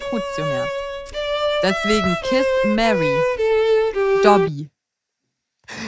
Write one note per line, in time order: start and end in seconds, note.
0.00 1.12 C#5
1.13 1.67 D5
1.67 2.22 E5
2.22 2.78 C5
2.82 3.37 B4
3.37 3.93 A4
3.93 4.48 G4